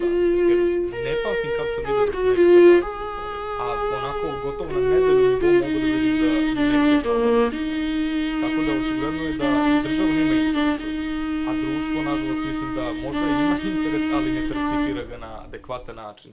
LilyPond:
\new Staff \with { instrumentName = "viola" } { \time 4/4 \tempo 4 = 128 f'2 ais'2 | gis'8 fis'8 f'4 gis'2~ | gis'2 fis'4. f'8 | dis'2 d'4 ais4 |
dis'1 | d'4 dis'4. d'8 dis'4~ | dis'1 | d'4 dis'2 d'4 | }